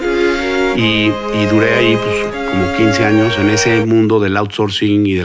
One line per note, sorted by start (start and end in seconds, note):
0.00 0.78 C#4
0.00 0.38 F4
0.00 0.40 G#4
0.00 0.77 F5
0.39 0.77 F#4
0.39 0.78 A#4
0.78 2.32 G#3
0.78 3.10 G#4
0.78 2.31 C5
0.78 2.32 D#5
2.31 3.09 C#4
2.31 3.84 C#5
2.31 3.07 F5
3.07 3.85 A#3
3.07 3.85 A#4
3.07 3.84 G5